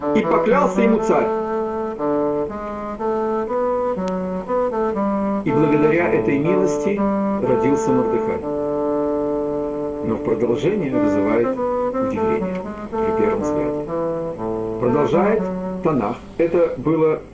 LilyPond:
\new Staff \with { instrumentName = "bassoon" } { \time 4/4 \tempo 4 = 121 d8 e8 fis8 g8 a2 | d4 gis4 a4 b4 | fis4 b8 a8 g4 a4 | a,4 d4 g4 a4~ |
a4 d2.~ | d2 d'4 c'16 b8. | c'8 a8 fis8 gis8 a4 d4 | e4 a,4 a8 g8 fis4 | }